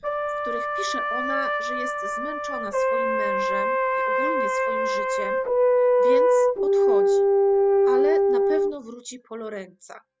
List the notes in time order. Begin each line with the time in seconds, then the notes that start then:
0.03 D5
2.72 C5
5.45 B4
6.56 G4